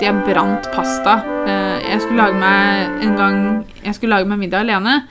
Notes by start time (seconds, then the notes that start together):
0.00 B3 D4 G4 G5
0.32 F5
0.62 C4 E5
1.22 B3 D4 D5
1.80 A3 E4 A4 C5
2.13 G3
2.41 F#3 D4
3.03 G3 G4 B4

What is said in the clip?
Jeg brant pasta. Eh, jeg skulle lage meg en gang Jeg skulle lage meg middag alene.